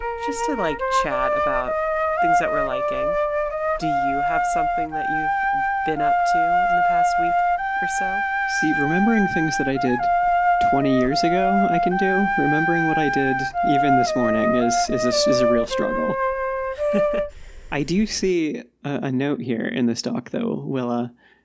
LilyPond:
\new Staff \with { instrumentName = "flute" } { \time 4/4 \tempo 4 = 111 ais'4. c''8 d''4 dis''4 | f''8 dis''8 d''4. dis''8 f''4~ | f''4 g''2 f''4~ | f''2 g''2~ |
g''2 f''16 gis''16 f''4. | dis''8 f''4. g''2~ | g''4 f''4 dis''4 f''8 dis''8 | d''4 c''2 d''4 | }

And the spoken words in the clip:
just to like chat about things that we're liking. Do you have something that you've been up to in the past week or so? See, remembering things that I did 20 years ago, I can do. Remembering what I did even this morning is is a, is a real struggle. I do see a, a note here in this doc, though, Willa,